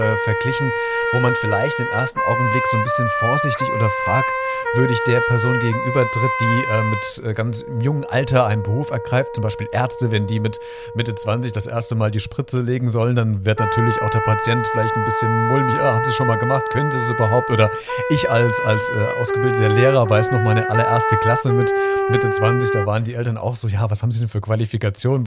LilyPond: \new Staff \with { instrumentName = "trumpet" } { \time 4/4 \tempo 4 = 84 ais'2. c''4 | d''4 c''4. ais'4. | c''2 ais'2~ | ais'1~ |
ais'2. a'4~ | a'1~ | a'4 b'2 g'4 | fis'4 a'4 g'2 | }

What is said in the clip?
verglichen, wo man vielleicht im ersten Augenblick so ein bisschen vorsichtig oder fragwürdig der Person gegenüber tritt, die mit ganz jungem Alter einen Beruf ergreift. Zum Beispiel Ärzte, wenn die mit Mitte 20 das erste Mal die Spritze legen sollen, dann wird natürlich auch der Patient vielleicht ein bisschen mulmig. Ah, haben Sie schon mal gemacht? Können sie das überhaupt? Oder ich als, als äh, ausgebildeter Lehrer weiß noch meine allererste Klasse mit Mitte 20, da waren die Eltern auch so, ja, was haben sie denn für Qualifikationen?